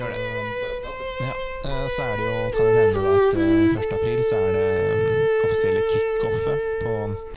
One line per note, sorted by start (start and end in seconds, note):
0.00 0.82 B4
0.82 1.66 C5
1.70 2.53 B4
2.53 2.94 A4
2.94 3.35 G4
3.35 3.77 E4
3.77 7.34 A4